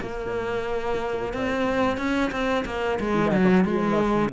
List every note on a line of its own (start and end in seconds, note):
0.00 1.33 A#3
1.33 1.97 C4
1.97 2.30 C#4
2.31 2.64 C4
2.65 2.98 A#3
2.99 3.32 G#3
3.32 3.64 F#3
3.64 4.29 G#3